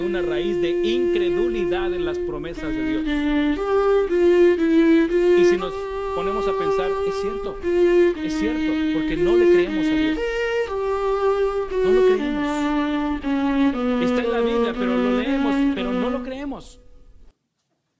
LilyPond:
\new Staff \with { instrumentName = "viola" } { \time 4/4 \tempo 4 = 118 f'1~ | f'4 dis'4 d'4 g'4 | f'4 e'4 f'4 g'4~ | g'2. f'4 |
dis'2 f'4 dis'4 | ais'4 g'2 fis'4 | d'2 cis'4 b4 | ais4 b4 cis'4 b4 | }